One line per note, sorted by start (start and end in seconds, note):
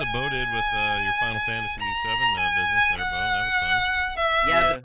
0.00 1.78 G#5
1.79 2.37 A#5
2.37 2.96 G#5
2.98 4.16 F#5
4.16 4.76 E5